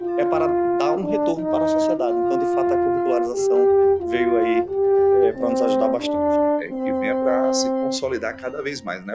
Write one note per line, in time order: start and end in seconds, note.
0.00 1.00 F4
1.01 1.34 D4
1.34 1.98 D#4
1.98 3.31 F4
3.32 3.99 G4
3.99 4.66 F4
4.66 5.33 G4
5.34 5.98 C4
5.98 6.64 D4
6.69 8.02 C4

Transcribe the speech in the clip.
é para dar um retorno para a sociedade. Então, de fato, a curricularização veio aí é, para nos ajudar bastante. É, que venha para se consolidar cada vez mais, né?